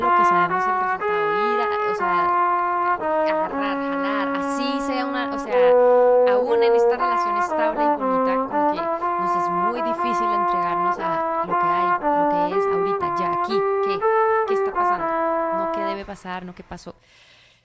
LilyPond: \new Staff \with { instrumentName = "trombone" } { \time 4/4 \tempo 4 = 120 f'4 fis'4 gis'2 | f'2 dis'4 cis'4~ | cis'2. b4~ | b4 ais4 f'4 dis'8 d'8 |
c'4 d'8 e'8 f'4. e'8 | f'2 e'4 f'4 | d'4 g'4 f'4 g'4 | a'4 g'8 f'8 e'2 | }